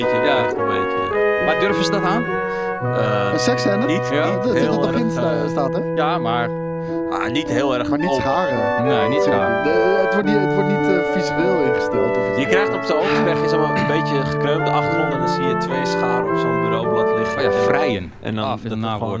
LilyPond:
<<
  \new Staff \with { instrumentName = "trumpet" } { \time 4/4 \tempo 4 = 107 b'4 cis''4 dis''4 cis''4~ | cis''4 dis''2. | gis''1~ | gis''2~ gis''16 a''4. gis''16 |
b''8 a''16 g''4. fis''4.~ fis''16~ | fis''4~ fis''16 e''2 d''8.~ | d''2 f''4 a'4 | b'4 c''4 d''2 | }
  \new Staff \with { instrumentName = "horn" } { \time 4/4 fis'2 b'2 | ais'4 b'2.~ | b'1~ | b'2~ b'16 cis''4 d''8.~ |
d''4~ d''16 cis''4 a'4.~ a'16~ | a'16 b'2 a'4.~ a'16~ | a'1 | g'2 a'4 g'4 | }
  \new Staff \with { instrumentName = "trombone" } { \time 4/4 dis'4 cis'4 gis'2 | fis'1 | e'1~ | e'2.~ e'16 fis'8.~ |
fis'16 b8 e'4. d'4.~ d'16~ | d'2~ d'16 cis'4 a8.~ | a2 d'4. a8 | d'4 e'4 a4 b4 | }
  \new Staff \with { instrumentName = "tuba" } { \time 4/4 b4 ais4 gis8 fis8 e4 | fis4 b,2. | e1~ | e16 e'4 d'4 cis'4 b8 a16~ |
a16 g4 a4 d4 d'8 cis'16~ | cis'16 b8 a8 g4 a4 d8.~ | d2~ d8 e8 f4~ | f4 e4 fis4 g4 | }
>>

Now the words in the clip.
beetje, Ja. een beetje, ja. Maar durven ze dat aan? Eh, Een seksscène? Niet, Ja, niet dat zit er heel toch in, eh, staat er? Ja, maar ah, niet heel erg Maar niet open. scharen. Nee, niet scharen. De- het wordt niet, het wordt niet eh, visueel ingesteld of iets Je krijgt op dergelijks. zijn hoofd krijg je zeg maar, een beetje gekreumde achtergrond en dan zie je twee scharen op zo'n bureaublad liggen. oh ja, en, vrijen. en dan ah, dat een nawoord.